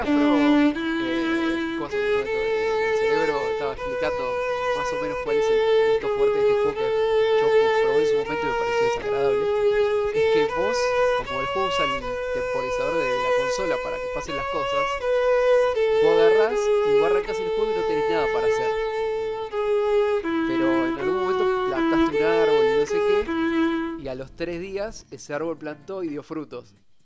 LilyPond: \new Staff \with { instrumentName = "violin" } { \time 4/4 \tempo 4 = 80 d'4 e'4. gis'8 a'4~ | a'4 b'2 a'4 | gis'4 a'2 ais'4 | gis'4. a'8 b'4 cis''4 |
b'2. cis''4 | b'4 a'4 gis'4 a'4~ | a'2 gis'4 e'4 | fis'4 e'8 a'4 gis'8 e'4 | }